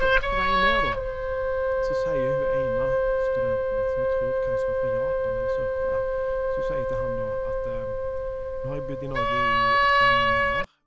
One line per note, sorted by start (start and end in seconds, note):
0.00 0.19 C5
0.22 0.95 C#5
0.95 9.12 C5
9.14 10.64 C#5